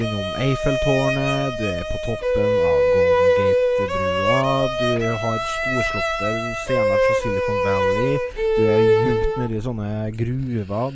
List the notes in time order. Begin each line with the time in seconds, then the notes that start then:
0.00 D#5
2.21 B4
3.88 C#5
4.43 D#5
5.00 E5
6.67 C5
7.20 B4
8.36 A4